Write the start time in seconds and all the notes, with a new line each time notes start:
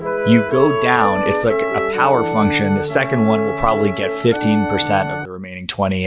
0.00 G#3 E4 B4
0.47 A3 A4 C#5
0.98 B3 D4 D5
1.24 G#4
1.45 A3 C#4 A4 E5
1.69 G3
1.92 F#3 D4 F#5
2.14 E3
2.42 D3
2.87 A3 C#4 E5
4.29 D4 F#5
4.80 D3